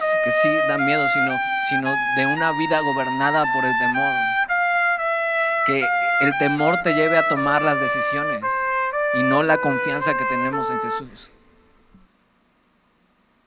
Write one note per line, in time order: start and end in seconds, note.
0.00 0.78 D#5
0.78 1.29 F5
1.29 1.82 G5
1.84 2.36 G#5
2.36 3.41 A#5
3.42 3.94 A5
3.94 4.47 G5
4.48 4.98 F5
4.98 5.77 E5
5.80 6.31 F5
6.31 6.57 G5
6.58 6.84 F5
6.84 7.36 E5
7.36 8.41 D5
8.42 8.92 C5
8.92 9.44 D5
9.48 10.00 B4
10.00 10.52 C5
10.52 11.04 A4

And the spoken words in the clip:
que sí dan miedo, sino, sino de una vida gobernada por el temor. Que el temor te lleve a tomar las decisiones y no la confianza que tenemos en Jesús.